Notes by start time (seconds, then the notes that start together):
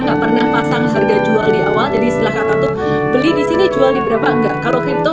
0.00 D4 A4 G5
0.10 F#5
0.46 D3
0.92 G3 B4 G5
1.39 A3 F#4 F#5
1.85 G3 B4 E5
2.31 A3 C#4 A4
2.76 D3 F#4 D5
3.25 G#3 E4 B4
3.37 E5
3.52 D5
3.70 A3 C#5
3.94 F#4 A4
4.09 G4
4.15 D3 F#4 B4
4.64 E3 E4 G#4
4.90 D4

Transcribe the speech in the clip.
nggak pernah pasang harga jual di awal jadi istilah kata tuh beli di sini jual di berapa? Enggak kalau kripto